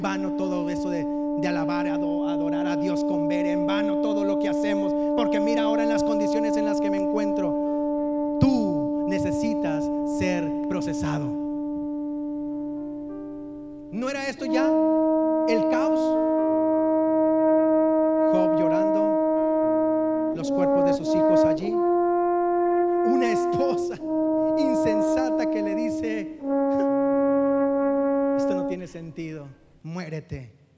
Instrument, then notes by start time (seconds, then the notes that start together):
horn
0.00 D4
14.38 D#4
20.39 C#4
20.98 D#4
21.62 F4
23.98 D#4
26.38 C#4